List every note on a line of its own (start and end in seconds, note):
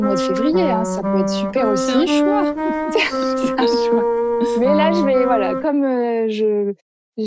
0.00 0.51 C4
0.52 1.01 F#3
1.01 1.52 G3
1.55 2.05 C4
2.05 2.55 D4
2.55 3.06 D#4
3.10 3.58 C4
3.58 4.61 A#3
4.64 5.11 G3
5.11 5.63 C4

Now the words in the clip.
mois de février, hein, ça peut être super aussi. C'est un choix. c'est un choix. Mais là, je vais, voilà, comme euh, je,